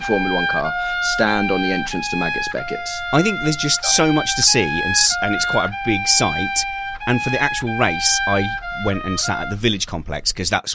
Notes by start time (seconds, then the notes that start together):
0.00 G5
0.63 F5
1.25 G5
1.90 G#5
2.56 F5
3.82 G5
4.47 G#5
5.09 F5
5.71 G5
7.00 G#5
7.66 G5
8.61 F5
8.92 D#5
9.22 F5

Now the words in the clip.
a Formula One car, stand on the entrance to Maggotts Beckett's. I think there's just so much to see, and and it's quite a big site. And for the actual race, I went and sat at the village complex because that's